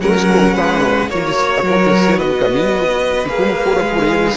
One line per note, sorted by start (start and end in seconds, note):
0.00 0.54 F#3
0.00 1.09 C#4
0.00 0.54 A#4
0.00 1.10 F#5
0.54 1.09 G#3
0.54 1.08 B4
1.09 1.62 A#3
1.09 3.27 F#4
1.09 1.64 C#5
1.09 2.18 C#5
1.62 2.17 F#3
1.62 2.17 A#4
2.17 3.25 B3
2.17 4.35 B4
2.17 3.27 D#5
3.25 3.79 A#3
3.25 4.36 G#4
3.25 4.36 F5
3.80 4.35 G#3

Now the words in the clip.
dois contaram o que lhes acontecera no caminho e como fora por eles